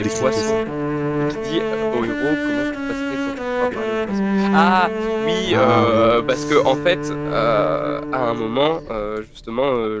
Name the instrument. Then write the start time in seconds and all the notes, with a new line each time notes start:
cello
0.00 A3
0.66 D3
1.34 A3
2.06 D4
2.74 C#4
3.37 B3
3.74 A3
4.08 G3
4.76 A3
5.45 A2
6.11 D3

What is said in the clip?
décrypter ça. et qui dit euh, au héros comment ça se passerait quand tu pourras parler aux poissons. Ah oui, Ah, euh, parce que en fait, euh, à un moment, euh, justement, euh,